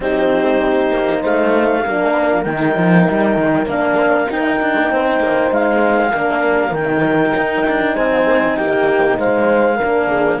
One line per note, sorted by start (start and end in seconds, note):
0.00 0.91 C4
0.00 1.84 D#4
0.00 1.20 G4
0.00 1.23 C5
0.93 1.24 A#3
1.20 1.85 A3
1.20 1.81 C5
1.20 2.43 F5
1.84 2.45 A#3
1.84 2.45 D4
1.84 4.89 A#4
2.43 2.76 D#3
2.43 3.66 D#4
2.43 3.66 G5
2.76 3.07 F3
3.10 3.36 G3
3.36 3.66 D#3
3.66 4.27 A#3
3.66 4.27 D4
3.66 4.30 F5
4.27 6.11 D#4
4.27 4.60 D#4
4.27 5.52 G5
4.60 4.91 D4
4.89 5.20 C4
4.89 6.11 C5
5.20 5.50 A#3
5.51 6.12 G#3
5.51 6.74 F5
6.11 6.71 A#3
6.11 6.72 D4
6.11 7.94 A#4
6.71 7.32 D#3
6.71 9.79 D#4
6.71 7.95 G5
7.36 7.66 D#4
7.67 7.96 D4
7.94 8.58 C4
7.94 8.55 C5
7.94 8.56 G#5
8.56 9.17 A#3
8.56 9.18 G4
8.56 9.17 G5
9.17 9.79 G#3
9.17 9.76 C5
9.17 10.40 F5
9.76 10.40 D4
9.76 10.07 A#4
9.83 10.40 A#3
10.07 10.38 G#4